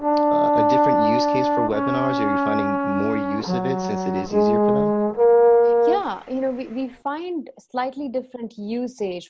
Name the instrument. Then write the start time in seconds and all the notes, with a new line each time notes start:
trombone
0.00 D4
1.71 C#4
3.46 F#3
4.29 G#3
5.14 A#3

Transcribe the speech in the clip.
uh, a different use case for webinars? Are you finding more use of it since it is easier for them? Yeah you know we, we find slightly different usage.